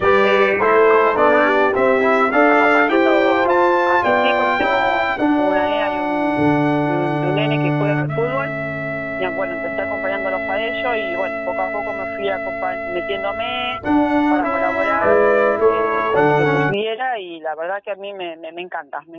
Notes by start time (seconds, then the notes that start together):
0.00 G3 G4 B4 D5
0.59 A3 E4 A4 C5
1.15 B3 D4 D5
1.44 G4
1.73 C4 E5
2.00 E4
2.31 D4 A4 D5 F5
2.89 E4 G4 C5 G5
3.44 F4 A5
4.03 B3 D5 G5
4.59 C#4 E4 A4
5.18 D4 F#5
6.37 D3
8.07 A3 C#4 E5
13.83 D4 F#5
14.41 C#4 E4 E5
15.00 G#3 B4 D5
15.58 A3 A4 C#5
16.13 D3 D4 F#5
16.44 C#4